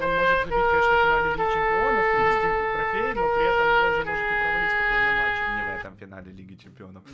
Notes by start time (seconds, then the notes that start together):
0.00 C5
0.50 A#4
1.38 A4
3.15 A#4
4.05 G#4